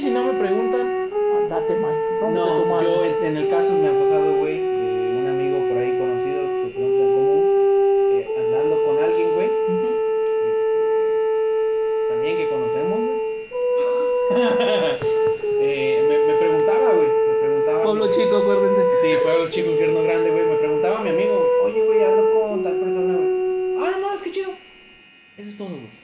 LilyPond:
\new Staff \with { instrumentName = "horn" } { \time 4/4 \tempo 4 = 80 fis'4. gis'8 a'2~ | a'8 g'4. fis'2~ | fis'4 g'2 a'4~ | a'1~ |
a'2 b'2 | a'8 gis'8 a'2. | b'2 a'2 | b'4 a'4 fis'2 | }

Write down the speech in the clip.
Si no me preguntan, ah, date, Mike. Rómpete tu No, madre. yo en, en el caso me ha pasado, güey, de un amigo por ahí conocido que tenemos en común, eh, andando con alguien, güey, Ujú. Este, también que conocemos, güey. Eh, me, me preguntaba, güey, me preguntaba. Pueblo mi- chico, acuérdense. Sí, pueblo chico, infierno grande, güey. Me preguntaba mi amigo, güey, oye, güey, ando con tal persona, güey. Ah, no, no, es que chido. Eso es todo, güey.